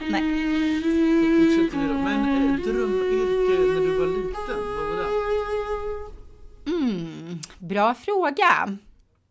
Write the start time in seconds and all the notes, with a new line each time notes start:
0.00 D#4
0.82 E4
1.72 C#4
2.58 F#4
4.33 G#4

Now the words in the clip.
Nej. Då fortsätter vi då. Men eh, drömyrke när du var liten, vad var det? Mm, bra fråga.